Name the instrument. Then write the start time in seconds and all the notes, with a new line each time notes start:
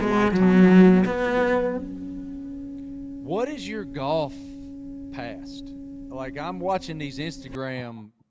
cello
0.00 G#3
0.32 F#3
1.05 B3
1.77 C#4